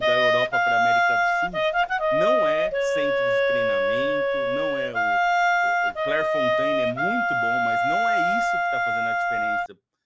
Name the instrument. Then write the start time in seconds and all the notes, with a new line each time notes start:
clarinet
0.00 D#5
0.51 F5
1.52 D#5
1.72 F5
1.88 F#5
1.99 D#5
2.71 C#5
4.93 F5
5.95 D#5
6.95 F5